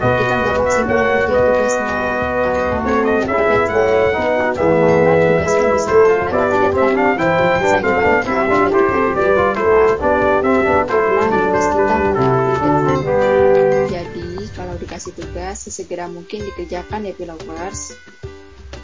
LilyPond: <<
  \new Staff \with { instrumentName = "trumpet" } { \time 4/4 \tempo 4 = 138 dis''4. e''8 fis''4 dis''4~ | dis''2~ dis''8 cis''8 dis''8 e''8~ | e''8 fis''2 e''4.~ | e''4. c''4 d''4 e''8 |
f''8 g''4. f''4 e''4 | c''4 d''4 c''4 d''4 | e''4 c''4 d''8 c''8 b'4 | a'2 g'2 | }
  \new Staff \with { instrumentName = "horn" } { \time 4/4 b'2 cis''4 b'4~ | b'2~ b'8 a'4 gis'8~ | gis'8 cis''4 b'8 fis'8 gis'4.~ | gis'8 b'4 a'4 g'4.~ |
g'8 c''4 b'8 a'4 g'4~ | g'8 a'8 b'4 a'4 g'4~ | g'4 a'2 g'4~ | g'4 fis'4 g'2 | }
  \new Staff \with { instrumentName = "trombone" } { \time 4/4 fis'1~ | fis'2.~ fis'8 e'8~ | e'4. dis'4 b4.~ | b8 e'4. f'8 e'8 d'8 c'8 |
d'8 e'4 d'8 c'8 d'8 e'8 f'8 | g'4. f'8 e'4 d'4 | c'8 d'8 e'4 d'2 | e'4 d'8 c'8 b2 | }
  \new Staff \with { instrumentName = "tuba" } { \time 4/4 b,4 b4 ais4 b4~ | b2~ b8 c'4 cis'8 | b8 a4 b4 e4.~ | e8 gis4 a4 b4 c'8~ |
c'8 e8 f8 g8 a8 b8 c'8 d'8 | e'8 c'8 g4 a4 b4 | c'8 b8 a8 g8 fis4 g4 | c4 d4 g2 | }
>>